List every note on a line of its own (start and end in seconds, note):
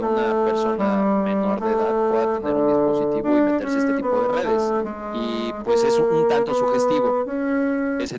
0.00 0.77 A3
0.77 1.58 G3
1.59 2.40 A3
2.41 3.22 D3
3.22 3.62 D4
3.62 4.01 C#4
4.01 4.42 B3
4.43 4.83 A3
4.83 5.64 G#3
5.66 6.46 A#3
6.46 7.25 B3
7.25 8.06 C#4